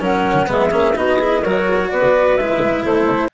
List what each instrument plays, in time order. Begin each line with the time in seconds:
0.00 bassoon F#3, cello C#4, clarinet A#4, flute F#5
0.47 bassoon G#3, cello B3, clarinet G#4, flute E5
0.71 bassoon A#3, cello C#4
0.95 bassoon B3, cello D#4, clarinet F#4, flute D#5
1.18 cello E4, clarinet G#4
1.42 bassoon F#3, cello F#4, clarinet A#4, flute C#5
1.90 bassoon B3, clarinet B4, flute D5
2.36 bassoon G#3, cello E4, flute E5
2.83 bassoon A3, clarinet A4, flute C5